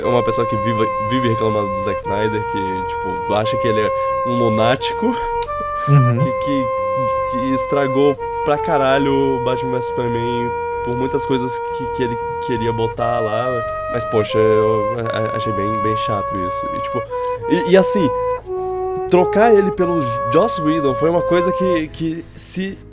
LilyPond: \new Staff \with { instrumentName = "saxophone" } { \time 4/4 \tempo 4 = 88 c''2. ais'4~ | ais'4 c''2 ais'4 | d''4 c''2. | ais'8 a'8 ais'2.~ |
ais'2. dis''4~ | dis''4 c''4 cis''2~ | cis''4 b'8 ais'8 b'4 fis'4 | gis'4 cis''2 c''4 | }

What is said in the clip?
uma pessoa que vive, vive reclamando do Zack Snyder, que, tipo, acha que ele é um lunático, Uhum. que, que, que estragou pra caralho o Batman vs Superman por muitas coisas que, que ele queria botar lá. Mas, poxa, eu achei bem, bem chato isso. E, tipo, e, e assim, trocar ele pelo Joss Whedon foi uma coisa que, que se